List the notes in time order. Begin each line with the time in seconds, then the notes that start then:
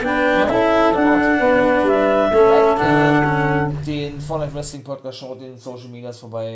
0.00 B3 D4 B4 G5
0.47 C#4 E4 A4 E5
0.93 D4 F#5
1.37 B3 B4
1.83 G3 E5
2.31 A3 C#4 A4
2.77 D3 D4 F#5
3.24 C#4